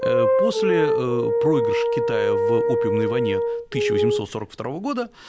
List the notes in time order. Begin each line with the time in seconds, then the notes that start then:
0.00 C5
0.52 A4
1.07 A#4
3.71 G#4